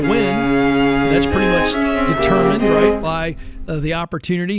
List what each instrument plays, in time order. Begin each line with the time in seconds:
0.00 cello C#3, viola C#4, violin G#4 F5
1.30 cello C4, viola D#4, violin G#5
1.70 cello C#4, viola C#4, violin E5
1.94 viola C4
2.17 cello C#3, viola A#3, violin G4
2.58 cello G#3, viola C4, violin G#4 D#5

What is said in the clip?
when? And that's pretty much determined, right, by uh, the opportunity.